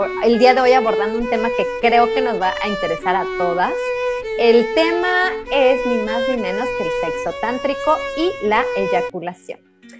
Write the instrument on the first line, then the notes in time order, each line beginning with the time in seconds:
violin
0.00 F#4
0.32 G#4
0.63 A4
1.21 B4
1.81 A4
2.40 D5
3.01 F#4
3.63 B4
4.22 A4
5.46 B4
6.06 C5
6.36 B4
7.29 C#5
8.51 B4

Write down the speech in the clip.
el día de hoy abordando un tema que creo que nos va a interesar a todas. El tema es ni más ni menos que el sexo tántrico y la eyaculación.